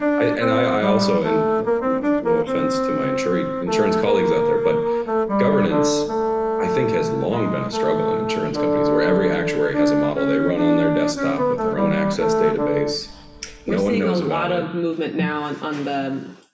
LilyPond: \new Staff \with { instrumentName = "bassoon" } { \time 4/4 \tempo 4 = 148 d'4 c'4 g4 a4 | ais8 c'8 d'8 ais8 c'2~ | c'4 a4 ais2~ | ais8 a8 g4 d4 a4~ |
a2 gis4 a4~ | a4 d2. | d'4 cis'4 d'4. cis'8 | b8 a8 g4 a4 d4 | }